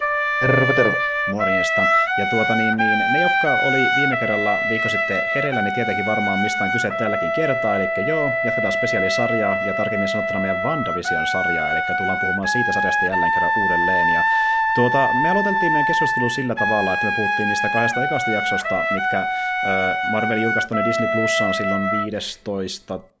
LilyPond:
\new Staff \with { instrumentName = "trumpet" } { \time 4/4 \tempo 4 = 87 d''2 e''4 fis''4 | g''4 fis''4 e''2 | fis''2 e''2~ | e''1 |
fis''2 gis''4 a''4~ | a''1 | gis''2 fis''4 e''8 fis''8~ | fis''2 e''2 | }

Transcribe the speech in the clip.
Terve, terve. Morjesta. Ja tuota niin, niin ne, jotka oli viime kerralla viikko sitten hereillä, niin tietenkin varmaan mistä on kyse tälläkin kertaa. Eli joo, jatketaan spesiaalisarjaa ja tarkemmin sanottuna meidän WandaVision-sarjaa, eli tullaan puhumaan siitä sarjasta jälleen kerran uudelleen. Ja tuota, me aloiteltiin meidän keskustelu sillä tavalla, että me puhuttiin niistä kahdesta ekasta jaksosta, mitkä Marvel julkaistui Disney Plussaan silloin 15